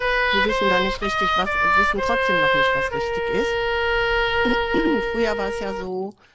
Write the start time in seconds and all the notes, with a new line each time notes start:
0.00 B4
0.47 C5
1.01 D#5
1.45 D5
1.97 C5
2.90 A#4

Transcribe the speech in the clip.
sie wissen dann nicht richtig, was, wissen trotzdem noch nicht, was richtig ist. Früher war es ja so,